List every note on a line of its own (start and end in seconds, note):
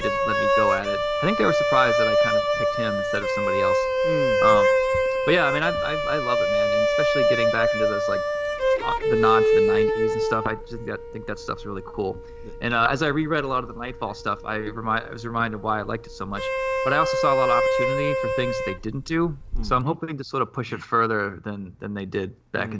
0.00 0.80 C#5
0.84 3.21 D5
3.21 5.61 C5
5.62 8.59 D5
8.59 8.79 C5
8.80 9.00 A#4
9.00 10.59 A4
10.59 16.37 A#4
16.37 18.77 C5